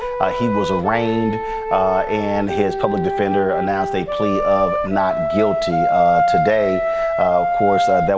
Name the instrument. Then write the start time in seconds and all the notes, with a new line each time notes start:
flute
0.00 B4
0.82 A4
2.46 G4
4.06 D5
4.89 E5
5.70 F5
6.49 E5
7.28 F5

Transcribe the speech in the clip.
Uh, he was arraigned, uh, and his public defender announced a plea of not guilty. Uh, today, uh, of course, uh, there